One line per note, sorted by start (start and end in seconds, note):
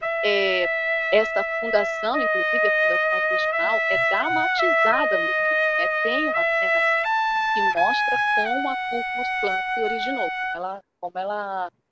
0.01 2.12 E5
2.12 3.52 D#5
3.52 4.23 E5
4.23 4.58 F#5
4.58 4.92 E5
4.92 6.33 D#5
6.33 7.04 E5
7.04 7.75 A5
7.76 8.45 G#5
8.45 10.57 F#5